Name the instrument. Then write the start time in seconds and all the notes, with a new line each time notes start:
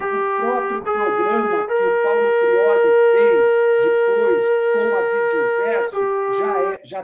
trombone
0.00 G4
0.86 G#4
1.68 A#4
5.92 G4